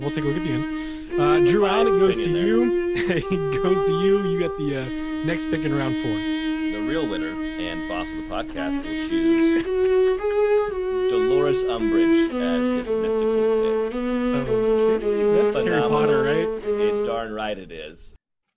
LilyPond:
\new Staff \with { instrumentName = "viola" } { \time 4/4 \tempo 4 = 112 dis'2 f'4 g'4 | f'2 g'2~ | g'4 dis'2.~ | dis'1 |
cis'8 dis'8 e'4 fis'4 gis'4 | fis'2 e'4 b4 | a2 b4 a4 | gis4 a2 gis4 | }